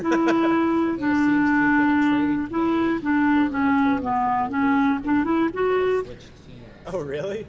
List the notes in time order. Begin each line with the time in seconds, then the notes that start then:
0.00 E4
0.98 D4
2.50 E4
3.02 D4
3.50 C#4
4.01 B3
4.49 C#4
5.04 D4
5.24 E4
5.53 F#4